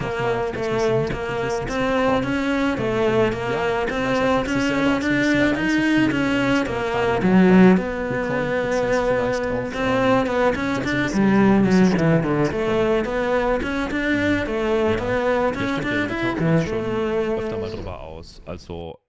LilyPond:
\new Staff \with { instrumentName = "cello" } { \time 4/4 \tempo 4 = 108 ais4 a4 ais4 c'4 | cis'4 a4 ais4 c'4 | cis'4 d'4 dis'4 cis'4 | ais4 fis4 b2~ |
b4. c'4 b8 cis'8 d'8 | g4 fis8 e8 d8 a4 b8~ | b8 cis'8 d'4 a4 b4 | cis'8 d'8 e'8 e8 a2 | }